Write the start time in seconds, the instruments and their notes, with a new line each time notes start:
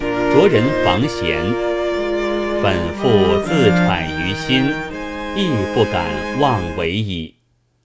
0.00 cello A#2, viola D4, violin F4 A#4
0.49 viola D#4, violin C5
0.97 cello A#3, viola F4, violin A#4 D5
1.96 cello G#3
2.92 cello G3, viola G4, violin D#5
3.44 cello F3, viola D4, violin F5
3.92 cello D#3, viola D#4, violin G5
4.90 cello G#3, violin C5 G#5